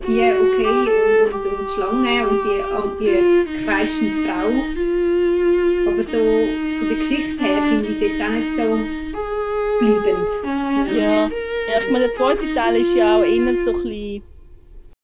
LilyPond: \new Staff \with { instrumentName = "viola" } { \time 4/4 \tempo 4 = 138 fis'4. g'8 a'4 g'4~ | g'2. f'4 | dis'2. f'4~ | f'2 dis'2~ |
dis'4 d'4 dis'2~ | dis'4 gis'2. | cis'4 dis'4 ais'2 | gis'8 dis'8 f'2. | }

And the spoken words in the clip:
die okay und, und, und die Schlange und die, die kreischende Frau. Aber so von der Geschichte her finde ich es jetzt auch nicht so bleibend. Ja. ja. ja, ich meine, der zweite Teil ist ja auch eher so ein bisschen